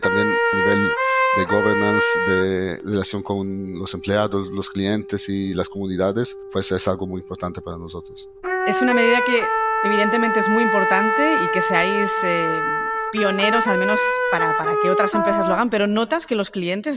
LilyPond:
\new Staff \with { instrumentName = "trumpet" } { \time 4/4 \tempo 4 = 123 ais'2 c''4 ais'4~ | ais'4 g'2.~ | g'1~ | g'1~ |
g'4~ g'16 fis'4 b'4 a'8.~ | a'1~ | a'2. gis'8 a'8 | b'4. a'8 gis'4 e'4 | }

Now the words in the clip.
también a nivel de governance, de relación con los empleados, los clientes y las comunidades, pues es algo muy importante para nosotros. Es una medida que evidentemente es muy importante y que seáis eh, pioneros, al menos para, para, que otras empresas lo hagan, pero ¿notas que los clientes